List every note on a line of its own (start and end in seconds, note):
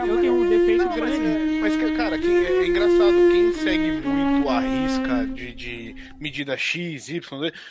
0.00 0.89 F4
0.89 2.22 D#4
2.22 2.44 F4
2.44 2.65 F#4
2.65 3.54 F4
3.55 4.00 D#4
4.04 4.46 C#4
4.46 5.36 C4